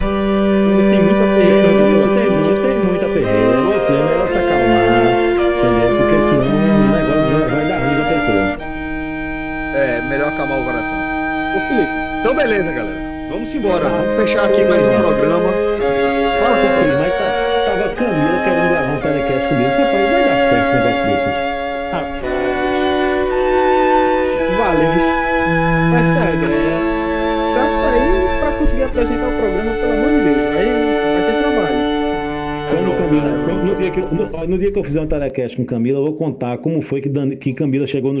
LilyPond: <<
  \new Staff \with { instrumentName = "violin" } { \time 4/4 \tempo 4 = 56 d''2. dis''4 | f''4 d''4 dis''4 f''4 | g''1~ | g''8. dis''2 f''4 fis''16~ |
fis''8. gis''4 f''2~ f''16~ | f''8. fis''4 a''4 gis''4~ gis''16~ | gis''8. a''2~ a''16 fis''4~ | fis''1 | }
  \new Staff \with { instrumentName = "violin" } { \time 4/4 b'2. c''4~ | c''4 ais'2.~ | ais'1~ | ais'8. c''2 cis''4~ cis''16~ |
cis''8. dis''4 cis''2~ cis''16~ | cis''8. b'2.~ b'16~ | b'8. cis''2~ cis''16 a'4~ | a'1 | }
  \new Staff \with { instrumentName = "viola" } { \time 4/4 g'1 | f'2 dis'4. d'8 | dis'1~ | dis'4.~ dis'16 gis'2 ais'16~ |
ais'8. gis'2.~ gis'16~ | gis'8. fis'2 e'4~ e'16~ | e'2. d'4~ | d'1 | }
  \new Staff \with { instrumentName = "cello" } { \time 4/4 g2. c'8 ais8 | a4 ais8 gis8 g8 dis8 ais4 | dis1~ | dis8. gis2 cis'8 c'8 ais16~ |
ais8. c'4 cis'2~ cis'16~ | cis'8. d'4 dis'4 e'4 e16~ | e8. a2~ a16 d'4~ | d'2 d2 | }
>>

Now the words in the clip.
Ainda tem muito aperreio tem muito, tem frente. muito, tem muito aperreio. É você, é melhor se acalmar, entendeu? Porque senão o negócio vai, vai dar ruim com a pessoa. É, melhor acalmar o coração. Ô, Felipe. Então, beleza, galera. Vamos embora. Ah, Vamos fechar aqui mais um programa. Fala, Pô, Mas tá, tava Camila querendo gravar um telecast comigo. Rapaz, vai dar certo um negócio desse. Rapaz. Vale, vice. Vai ser a greia. Só sair para conseguir apresentar o programa, pelo amor de Deus, vai, vai ter trabalho. É quando bronca, Camila, é quando, no, dia que, no, no, dia que eu fizer um telecast com Camila, eu vou contar como foi que, Dan, que Camila chegou no